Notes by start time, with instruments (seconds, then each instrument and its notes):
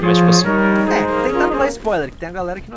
0.00 cello F3, saxophone F4, trumpet G#4, flute C#5
0.43 cello G3, saxophone D#4, trumpet A#4
0.86 cello G#3, trumpet G#4, flute C5
1.09 cello A#3
1.29 cello C#4, saxophone F4, flute A#4
1.51 cello A#3, saxophone C#4, flute C5
1.60 flute C#5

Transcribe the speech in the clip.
mas tipo assim. É, tentar não dar spoiler, que tem a galera que não